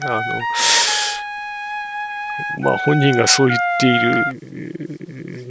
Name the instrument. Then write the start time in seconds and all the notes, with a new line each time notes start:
trumpet
0.00 F#5
0.40 A#5
0.85 G#5
2.61 F#5
3.48 F5